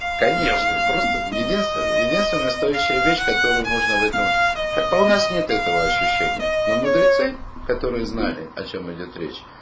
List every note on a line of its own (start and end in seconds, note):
0.00 1.31 F5
1.31 2.69 D#5
2.73 3.17 F5
3.17 3.63 F#5
3.64 4.10 G#5
4.12 4.55 F5
4.55 5.46 D#5
5.48 6.39 F5
6.39 6.84 D#5
6.84 7.30 C#5